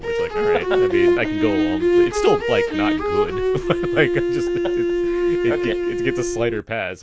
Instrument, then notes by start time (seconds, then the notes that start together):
viola
0.03 A#4
0.29 G#4
0.61 F#4
0.90 F4
1.20 D#4
1.80 F4
2.11 G#4
2.41 A#4
2.71 D#4
2.98 G#4
3.29 F#4
3.62 F4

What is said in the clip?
Where it's like, all right, I mean, I can go along with it. It's still like not good, but like I just it it, Okay. it, it gets a slighter pass.